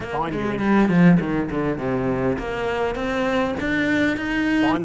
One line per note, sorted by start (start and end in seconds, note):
0.00 0.27 A#3
0.32 0.59 G#3
0.59 0.89 G3
0.89 1.18 F3
1.20 1.49 D#3
1.50 1.78 D3
1.78 2.37 C3
2.38 2.95 A#3
2.95 3.54 C4
3.60 4.16 D4
4.16 4.76 D#4